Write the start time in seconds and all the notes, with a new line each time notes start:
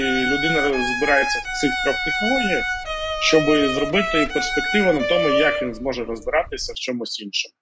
0.00 F#5
0.72 G#5
1.44 F#5
2.85 D#5
3.93 E5
4.29 F#5
4.99 D5